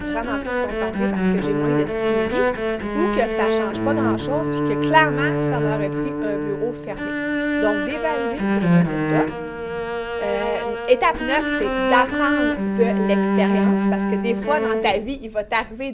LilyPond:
\new Staff \with { instrumentName = "cello" } { \time 4/4 \tempo 4 = 129 d'8 cis'8 b8 a8 g8 fis8 d4 | a4 b8 a8 gis4 a4 | a,4 d2.~ | d2. d'4~ |
d'4 ais4 g8 f8 dis4 | ais1 | dis'8 d'8 c'4 d'4 g4~ | g2. a4 | }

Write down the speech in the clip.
vraiment plus concentrée parce que j'ai moins de stimuli, ou que ça ne change pas grand-chose, puis que clairement, ça m'aurait pris un bureau fermé. Donc, d'évaluer les résultats. étape 9, c'est d'apprendre de l'expérience parce que des fois dans ta vie, il va t'arriver